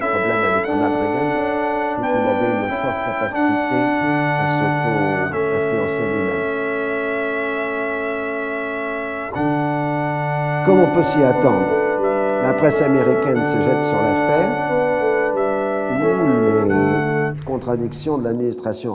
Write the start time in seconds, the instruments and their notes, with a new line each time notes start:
0.00 tuba C#4, trombone E4, horn A4, trumpet E5
0.64 tuba D4, trombone D4, trumpet F#5
1.35 tuba C#4
2.00 tuba B3, horn B4, trumpet G5
2.67 tuba C#4, trombone E4, horn A4
3.30 trombone D4, tuba D4, trumpet F#5
4.00 tuba D3
5.31 tuba A3, trombone C#4, trumpet E5
9.34 tuba D3, trombone D4, trumpet F#5
10.66 tuba D4
11.01 tuba C#4
11.31 tuba B3, horn B4
11.68 tuba A3
11.97 tuba G3, trumpet E5
12.68 tuba A3, trombone C#4, horn A4
13.33 tuba D3, trombone D4, trumpet F#5
14.02 tuba D4
14.36 tuba C#4
14.67 tuba B3, horn B4
14.99 tuba A3
15.33 tuba G3, trumpet E5
15.99 tuba A3, trombone C#4, horn A4
16.68 tuba D3, trombone A3, trumpet F#5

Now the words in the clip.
problème avec Ronald Reagan, c'est qu'il avait une forte capacité à s'auto-influencer lui-même. Comme on peut s'y attendre, la presse américaine se jette sur l'affaire où les contradictions de l'administration